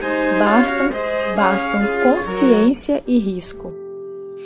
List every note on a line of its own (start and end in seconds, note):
0.00 0.46 G#3
0.00 0.45 D#4
0.00 0.46 C5
0.00 0.45 G#5
0.45 0.88 C#4
0.45 0.67 F4
0.45 0.91 C#5
0.45 0.90 F5
0.67 0.89 F#4
0.88 1.33 G#3
0.88 1.80 G#4
0.88 1.36 C5
0.88 1.37 D#5
1.34 1.77 C#4
1.34 1.80 C#5
1.34 2.15 F5
1.77 2.23 C#3
1.77 2.25 F4
1.77 2.25 G#4
2.15 2.71 C#5
2.25 2.71 F#3
2.25 2.70 F#4
2.25 2.70 A#4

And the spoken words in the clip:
Bastam, bastam consciência e risco.